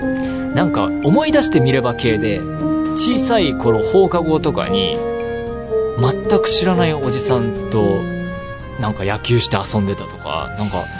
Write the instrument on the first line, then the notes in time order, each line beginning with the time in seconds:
tuba
0.00 C4
0.51 D4
1.03 D#4
1.54 A#3
2.04 D#3
2.60 D#4
3.11 C4
3.62 A3
4.13 F3
4.67 A#3
5.69 A3
5.99 G3
6.23 A3
6.74 A#3
6.99 G#3
7.24 G3
7.79 F3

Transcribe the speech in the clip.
なんか思い出してみれば系で、小さい頃放課後とかに、全く知らないおじさんと、なんか野球して遊んでたとか、なんか、